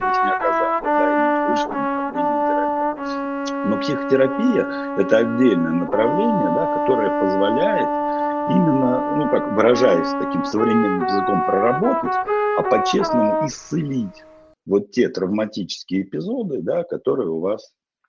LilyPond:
\new Staff \with { instrumentName = "trombone" } { \time 4/4 \tempo 4 = 142 fis'4 e'4 d'2 | cis'4 d'2 cis'4~ | cis'1~ | cis'2 d'2~ |
d'1~ | d'2. cis'4~ | cis'4 gis'4 fis'2 | e'8 fis'8 gis'4 fis'8. e'16 dis'4 | }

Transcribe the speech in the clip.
здесь не оказались, да, и не услышали бы там мнение терапевта. Но психотерапия– это отдельное направление, да, которое позволяет именно, ну, как выражаясь таким современным языком, проработать, а по-честному исцелить вот те травматические эпизоды, да, которые у вас,